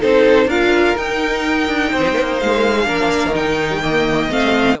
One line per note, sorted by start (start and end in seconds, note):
0.00 0.45 C4
0.00 0.48 D#4
0.00 0.47 A4
0.00 0.49 C5
0.45 0.93 D4
0.45 0.96 F4
0.45 1.89 A#4
0.45 0.97 F5
0.96 2.84 D#4
0.96 1.67 D#4
0.96 2.39 G5
1.67 1.91 D4
1.90 2.16 C4
1.90 2.86 C5
2.18 2.41 A#3
2.39 2.83 G#3
2.39 3.34 F5
2.83 3.31 A#3
2.83 3.32 D4
2.83 3.82 A#4
3.33 4.29 D#3
3.33 3.80 D#4
3.33 4.31 G5
3.80 4.28 A#3
3.80 4.75 D#5
4.29 4.75 A3
4.29 4.75 C4
4.29 4.75 F5